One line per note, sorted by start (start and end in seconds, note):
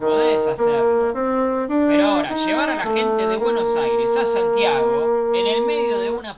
0.00 0.55 D#3
0.57 1.13 A#3
1.13 1.68 C4
1.68 2.25 D4
2.29 2.83 D#4
2.83 3.38 A3
3.38 6.21 A#3